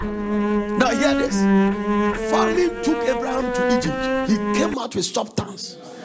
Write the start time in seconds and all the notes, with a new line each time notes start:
0.00 G#3
0.86 C#4
1.30 G3
1.72 G#3
2.15 A3
2.56 A#3
3.40 B3
3.86 C4
4.29 G#3